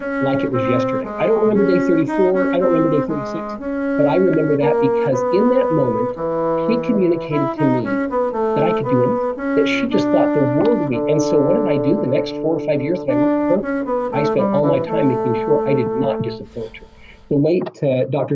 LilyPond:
\new Staff \with { instrumentName = "bassoon" } { \time 4/4 \tempo 4 = 117 cis'4 c'4 gis4 cis'4 | dis'8 cis'8 c'4 gis4 cis'4~ | cis'4 ais4 b2 | e2~ e16 e'8 dis'8 cis'8 b16~ |
b16 a4 b4 cis'4 d'8.~ | d'4~ d'16 d2~ d8.~ | d4. d'4 cis'8 b8 a8 | g8 e8 a2. | }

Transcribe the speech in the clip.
like it was yesterday. I don't remember day 34. I don't remember day 36, but I remember that because in that moment, she communicated to me that I could do anything, that she just mm-hmm. thought the world of me. And so what did I do the next four or five years that I worked for her? I spent all my time making sure I did not disappoint her. The late uh, Dr.